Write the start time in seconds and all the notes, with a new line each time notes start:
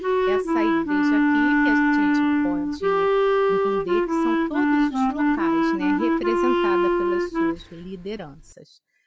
0.00 F#4
0.43 E4
0.85 D4
2.80 G4
3.85 F4
4.06 E4
4.50 D4
4.90 C4
5.14 D4
5.36 E4
5.78 D4
5.98 E4
6.21 F4
7.31 E4